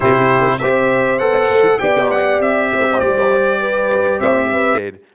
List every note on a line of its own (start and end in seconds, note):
0.00 0.61 C3
0.00 0.59 E4
0.00 0.60 G4
0.00 0.58 C5
0.58 1.20 C4
0.58 1.19 G4
0.58 1.80 C5
0.58 1.18 E5
1.18 1.49 B3
1.18 1.79 A4
1.18 1.78 F#5
1.49 1.79 A3
1.79 2.40 B3
1.79 4.78 G4
1.79 2.71 D5
1.79 2.08 G5
2.10 2.41 F#5
2.40 3.00 C4
2.40 2.99 E5
2.74 3.60 C5
2.99 4.19 G3
2.99 4.19 D5
3.60 4.19 B4
4.19 4.78 C4
4.19 4.49 C5
4.19 4.78 E5
4.51 4.78 B4